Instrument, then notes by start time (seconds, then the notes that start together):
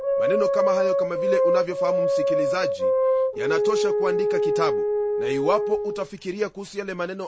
horn
0.00 C#5
1.12 C5
1.68 C#5
2.78 C5
3.33 G#4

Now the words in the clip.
Maneno kama hayo kama vile unavyofahamu msikilizaji yanatosha kuandika kitabu. Na iwapo utafikiria kuhusu yale maneno